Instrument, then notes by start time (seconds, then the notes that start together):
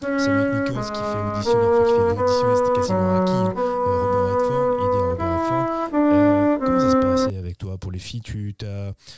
bassoon
0.01 C#4
0.74 G#3
1.44 A#3
2.16 B3
2.87 F#3
3.54 B3
5.18 E4
5.91 D4
6.59 C4